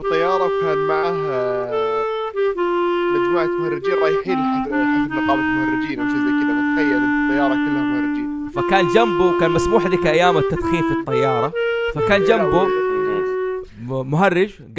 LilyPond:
\new Staff \with { instrumentName = "clarinet" } { \time 4/4 \tempo 4 = 141 g'1 | a'4. g'8 f'2~ | f'4 g'4 c'4 d'4 | dis'2 d'2~ |
d'1 | f'1 | g'8. f'16 e'4 a'4 ais'4 | a'8 g'8 fis'2. | }